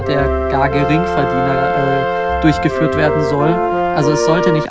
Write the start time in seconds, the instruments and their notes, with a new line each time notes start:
0.00 bassoon C4, clarinet G4, oboe C5, flute E5
0.66 bassoon F3, clarinet A4, flute F5
2.67 clarinet G4, flute E5
2.73 bassoon C4
3.02 bassoon A#3
3.36 bassoon A3, clarinet F4, flute F5
3.70 bassoon F3
4.00 bassoon A#3, oboe A#4, flute D5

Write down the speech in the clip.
der gar Geringverdiener äh, durchgeführt werden soll. Also es sollte nicht